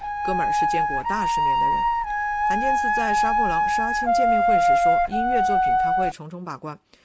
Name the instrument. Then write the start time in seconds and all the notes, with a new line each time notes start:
flute
0.00 G#5
1.03 A#5
2.03 G#5
4.05 F5
5.09 F#5